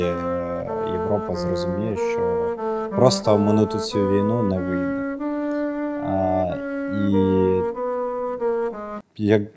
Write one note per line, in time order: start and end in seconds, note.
0.00 0.64 C4
0.66 1.31 A3
1.31 1.94 F3
1.94 2.56 A#3
2.56 2.89 A3
2.90 3.22 G3
3.22 3.87 A3
3.90 4.53 B3
4.53 5.18 C#4
5.18 6.47 D4
6.48 7.11 C#4
7.11 7.73 A#3
7.73 8.38 B3
8.39 8.71 A#3
8.71 9.01 G#3